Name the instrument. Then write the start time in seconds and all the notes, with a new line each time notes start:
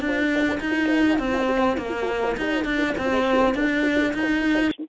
cello
0.00 D4
0.60 D#4
1.18 C4
1.77 A#3
2.37 D#4
2.64 D4
2.97 C4
3.54 D4
4.13 D#4